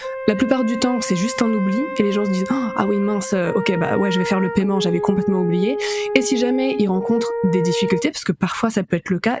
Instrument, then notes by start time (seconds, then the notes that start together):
horn
0.01 C5
3.44 A#4
4.60 G#4
6.92 A#4